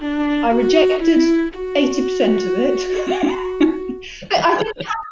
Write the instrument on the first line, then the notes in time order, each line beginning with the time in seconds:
viola
0.00 D4
0.50 F#4
0.99 E4
1.53 F#4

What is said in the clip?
I rejected 80% of it. But I think